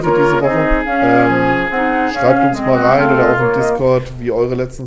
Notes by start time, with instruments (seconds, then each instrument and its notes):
0.00 bassoon A#3, clarinet F4, oboe A#4, flute C#5
0.40 bassoon C4, clarinet D#4, oboe G#4, flute D#5
0.85 clarinet C#4, bassoon C#4, flute F5
1.26 bassoon F3, flute G#5
1.69 bassoon C4, clarinet D#4, flute F#5
2.12 bassoon C#4, clarinet C#4, flute F5
2.51 bassoon G#3, clarinet C4, flute D#5
2.74 oboe F#4
2.96 bassoon A3, oboe F4, flute F5
3.16 flute D#5
3.37 bassoon A#3, clarinet A#3, flute C#5
3.57 flute D#5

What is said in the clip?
für diese Woche. Ähm, schreibt uns mal rein oder auch im Discord, wie eure letzten